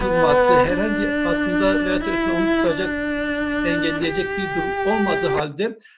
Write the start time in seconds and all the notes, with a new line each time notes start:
0.00 B3
0.67 D4
2.00 E4
2.67 D4
4.03 G4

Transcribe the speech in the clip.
durması herhangi altında veya üstünde onu tutacak engelleyecek bir durum olmadığı halde